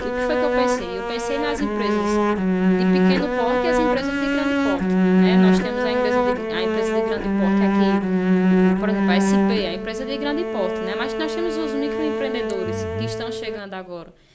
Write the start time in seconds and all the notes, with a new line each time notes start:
0.00 B3
0.78 A#3
1.59 G#3
2.36 F#3
3.18 B3
3.99 C#4
4.79 F#3
5.61 B3
6.36 A3
7.23 G3
8.01 F#3
8.76 G3
9.59 A3